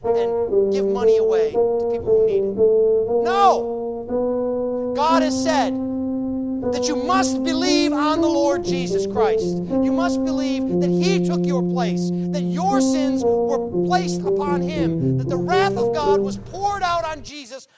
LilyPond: \new Staff \with { instrumentName = "tuba" } { \time 4/4 \tempo 4 = 118 ais4 g4 a4 ais4 | a8 g8 a4 ais2 | b2 c'2~ | c'4 b4 c'4 d'4 |
e'8. f'16 f8 g8 a8 f8 c'4~ | c'4 f2.~ | f4 c'4 ais4 f4 | g8 f8 e8 c8 f8 g8 ais8 g8 | }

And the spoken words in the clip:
and give money away to people who need it? No! God has said that you must believe on the Lord Jesus Christ. You must believe that He took your place, that your sins were placed upon Him, that the wrath of God was poured out on Jesus